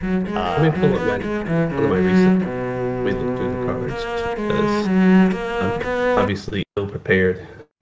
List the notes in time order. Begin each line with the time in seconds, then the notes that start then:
0.02 F#3
0.26 G#3
0.46 A#3
0.75 F#3
0.96 B3
1.22 G#3
1.47 E3
1.70 C#3
1.93 F#3
2.44 B2
3.88 A#3
4.36 G#3
4.84 F#3
5.31 A#3
5.83 B3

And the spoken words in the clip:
Uh, Let me pull up my one of my recent. Let me look through the cards because I'm obviously ill prepared.